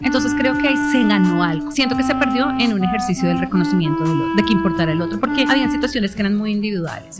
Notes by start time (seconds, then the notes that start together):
0.00 D4
1.76 C4
2.76 B3
3.14 C4
3.50 D4
3.81 E4
5.23 D4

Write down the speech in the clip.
Entonces creo que ahí se ganó algo. Siento que se perdió en un ejercicio del reconocimiento del otro, de que importara el otro, porque habían situaciones que eran muy individuales.